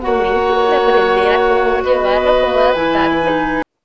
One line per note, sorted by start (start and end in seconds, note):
0.00 1.82 A#3
0.00 2.74 F#4
0.00 1.84 C#5
0.00 1.82 F#5
1.82 2.73 B3
1.82 3.62 B4
1.82 2.73 D#5
2.73 3.62 E3
2.73 3.20 E4
2.73 3.62 G#5
3.22 3.62 D#4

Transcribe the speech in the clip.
momento, de aprender a cómo llevarlo, a cómo adaptarse.